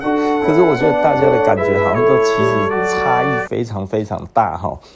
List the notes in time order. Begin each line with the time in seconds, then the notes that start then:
0.00 D4 F#4 A4 F#5
0.41 C#4 E4
0.78 B3 D4 D5
1.18 A3 C#5
1.56 G#3 E4 B4 E5
1.93 A3 A4 C#5
2.37 G3
2.70 F#3 F#4 D5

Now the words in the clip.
可是我觉得大家的感觉好像都其实差异非常非常大哈。